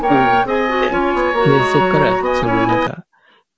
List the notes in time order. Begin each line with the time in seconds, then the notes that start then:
0.00 A#3 A#4 C#5 G5
0.44 C4 G#4 D#5 G#5
0.68 F#4
0.89 C#4 F4 C#5
1.13 B3
1.33 A#3 F#4 A#5
1.57 G#3
1.78 F#3
2.20 B3 D#5 G#5
2.45 C#4 E4 C#5
2.67 B3 D#5